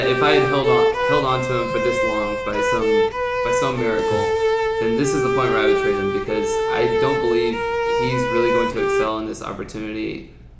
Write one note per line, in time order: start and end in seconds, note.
0.01 0.62 G4
0.62 0.93 A4
0.93 1.24 B4
1.27 2.52 C5
2.52 2.79 B4
2.79 3.11 A4
3.11 3.74 B4
3.77 5.01 A4
5.01 6.26 G4
6.27 7.51 A4
7.51 8.10 A#4
8.10 8.72 B4
8.76 9.07 G4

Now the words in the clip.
If I had held on held on to him for this long by some by some miracle, then this is the point where I would trade him because I don't believe he's really going to excel in this opportunity.